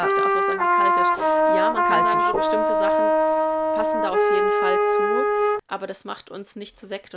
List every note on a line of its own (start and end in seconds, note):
0.02 0.59 G4
0.59 1.18 F4
1.18 1.75 D#4
1.75 2.34 F4
2.36 4.12 D#4
4.12 5.59 G#4